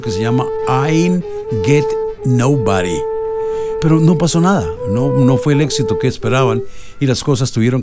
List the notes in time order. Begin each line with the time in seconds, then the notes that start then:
0.00 A4
1.20 G#4
1.44 A4
2.18 G#4
2.40 A4
4.29 G#4
4.54 A4
4.76 B4
5.51 A4
5.63 G4 A4
6.21 G4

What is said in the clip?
que se llama I Get Nobody. Pero no pasó nada, no, no fue el éxito que esperaban y las cosas tuvieron